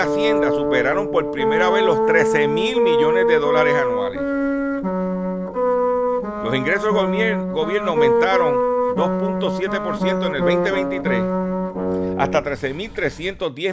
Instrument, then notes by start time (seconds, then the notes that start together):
bassoon
0.00 D3
1.36 A3
2.72 A#3
3.41 B3
4.13 C#4
4.82 F#3
5.52 B3
6.21 G#3
6.89 F#3
7.60 G#3
7.93 A#3
8.29 B3
8.94 F#3
9.66 G#3
9.99 F#3
10.38 F3
10.68 C#3
11.03 F#3
11.73 F#2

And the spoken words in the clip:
Hacienda superaron por primera vez los 13 mil millones de dólares anuales. Los ingresos del gobier- gobierno aumentaron 2.7% en el 2023 hasta 13.310